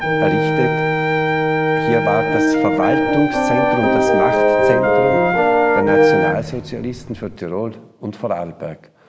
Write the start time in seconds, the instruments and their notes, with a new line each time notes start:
0.00 tuba D#3, trombone D#4, horn A#4, trumpet G5
2.29 tuba D#4
2.53 trumpet F5
2.81 trumpet G5
3.07 tuba D4
3.31 tuba C4, trombone D4, horn D5
3.55 tuba B3
3.81 tuba C4, trombone D#4, horn G4
4.06 tuba A#3
4.30 tuba G#3, horn C5
4.58 tuba G3
4.82 tuba G#3, trumpet F5
5.11 tuba F3
5.35 tuba A#3, trombone D4, horn A#4
5.84 tuba D#3, trombone A#3, trumpet G5